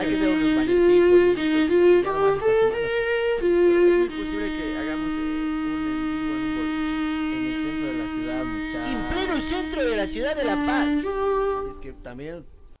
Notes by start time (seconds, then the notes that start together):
0.00 D#4
0.67 F4
1.36 D#4
1.69 F4
2.05 G4
2.41 A4
2.73 A#4
3.40 F4
4.09 D#4
10.41 D4
11.03 G4